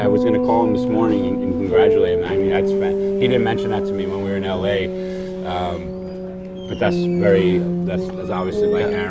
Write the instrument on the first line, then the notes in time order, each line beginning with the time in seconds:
tuba
0.00 B3
1.68 A3
2.28 G3
4.56 F#3
6.82 F3
7.92 F#3
8.51 G#3